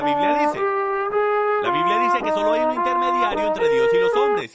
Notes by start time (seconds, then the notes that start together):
0.00 D4
0.55 G4
1.11 G#4
1.65 F4
2.22 D#4
2.75 F4
3.33 D#4
3.58 A#4
4.12 G#4